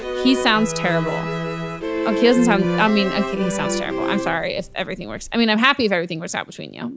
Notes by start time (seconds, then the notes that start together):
0.00 B3 F#4 B4 D#5
0.53 E3 G#4 E5
1.80 A3 E4 A4 C5
2.33 F3 F4
2.59 B4 D5
2.84 C4 G4 C5 E5
3.31 G3 B4 D5
3.64 F4
3.85 C3 E4 G4 C5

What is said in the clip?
He sounds terrible. Okay, he doesn't sound. I mean, okay, he sounds terrible. I'm sorry if everything works. I mean, I'm happy if everything works out between you, mm-hmm.